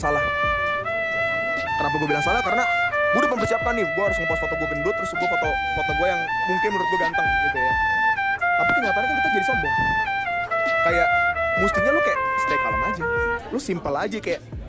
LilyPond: \new Staff \with { instrumentName = "trumpet" } { \time 4/4 \tempo 4 = 143 d''2 e''2 | a''4 g''4 f''4 d''4 | e''1~ | e''16 f''8. g''2 a''4 |
ais''4 g''4 a''4. g''8 | f''4 g''2 a''4 | g''8 f''8 e''4 f''4 e''4 | d''4 c''2 ais'4 | }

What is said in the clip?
salah. Kenapa gue bilang salah? Karena gue udah mempersiapkan nih gue harus ngepost foto gue gendut terus gue foto foto gue yang mungkin menurut gue ganteng gitu ya. Tapi kenyataannya kan kita jadi sombong. Kayak mestinya lu kayak stay kalem aja. Lu simple aja kayak